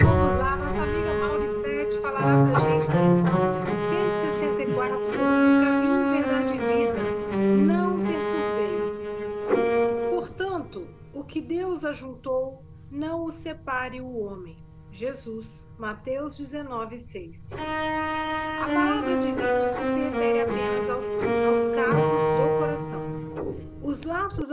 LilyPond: \new Staff \with { instrumentName = "double bass" } { \time 4/4 \tempo 4 = 82 fis4 gis2 cis8 dis8 | f8 fis8 gis2 cis'4~ | cis'8 c'8 ais8 gis8 g4 gis4~ | gis4 ais4 dis2~ |
dis1~ | dis1 | dis'4. d'8 c'8 b8 c'8 ais8 | gis4 ais4 dis2 | }